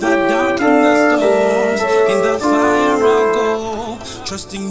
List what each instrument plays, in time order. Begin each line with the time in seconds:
0.00 tuba E4, trombone G4, horn C#5, trumpet G5
0.58 tuba D4, trombone A4, horn D5, trumpet F5
1.20 tuba G3, trombone A#4, trumpet E5
1.78 tuba A3, trombone A4, horn C#5
2.08 trombone G4
2.39 tuba D4, trombone F4, horn A4, trumpet D5
2.98 tuba A3, trombone E4, trumpet C5